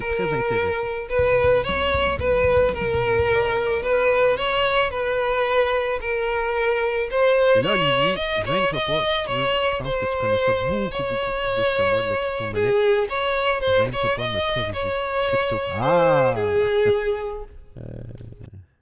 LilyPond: \new Staff \with { instrumentName = "violin" } { \time 4/4 \tempo 4 = 110 ais'2 b'4 cis''4 | b'4 ais'2 b'4 | cis''4 b'2 ais'4~ | ais'4 c''4 cis''4 dis''8 cis''8 |
dis''4 cis''4 c''2 | cis''2. gis'4 | cis''4 c''8 cis''8 dis''4 cis''4~ | cis''4 c''4 gis'2 | }